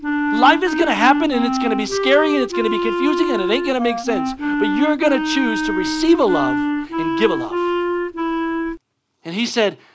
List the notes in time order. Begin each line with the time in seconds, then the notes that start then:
0.00 D4
0.62 D#4
0.95 D4
1.28 C4
1.88 G4
2.49 F4
3.75 A#3
4.03 C4
4.38 D4
4.97 D#4
6.24 D4
6.89 E4
7.48 F4
8.13 E4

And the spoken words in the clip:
Life is going to happen and it's going to be scary and it's going to be confusing and it ain't going to make sense. But you're going to choose to receive a love and give a love. And he said,